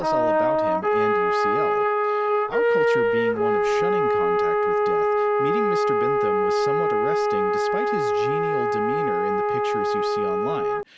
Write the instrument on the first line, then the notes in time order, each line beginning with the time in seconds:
trombone
0.00 D#4
0.82 G#4
2.52 A#4
3.35 G#4